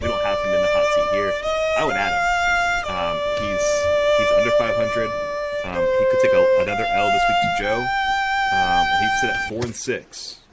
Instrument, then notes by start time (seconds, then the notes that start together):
violin
0.01 D5
1.42 D#5
1.88 F5
2.83 D5
5.74 C5
6.67 F5
7.62 G5